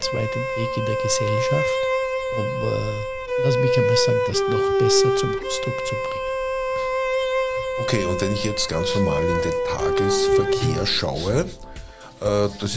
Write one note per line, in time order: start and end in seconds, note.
0.00 3.27 C5
3.27 4.32 B4
4.32 5.41 G4
5.42 8.70 C5
8.72 9.78 B4
9.78 10.87 G4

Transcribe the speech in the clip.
zweiten Weg in der Gesellschaft, um, äh, lass mich einmal sagen, das noch besser zum Ausdruck zu bringen. Okay, und wenn ich jetzt ganz normal in den Tagesverkehr schaue, das